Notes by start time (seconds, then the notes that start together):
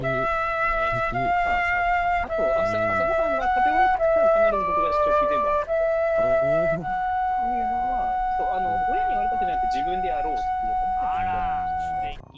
0.02 E5
1.13 F5
2.28 E5
3.40 F#5
3.98 E5
4.51 D5
5.67 E5
6.76 F#5